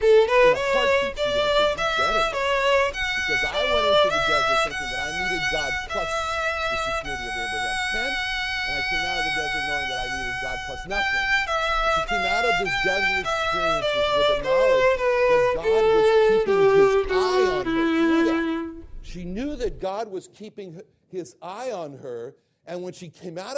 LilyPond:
\new Staff \with { instrumentName = "violin" } { \time 4/4 \tempo 4 = 102 a'8 b'8 cis''4 d''4 e''4 | cis''4 fis''4 d''4 e''4 | fis''2 e''2 | fis''1~ |
fis''2~ fis''8 g''4 e''8~ | e''8 f''4 g''4 e''4 d''8~ | d''8 c''4 b'4 a'4. | g'4 fis'4 e'2 | }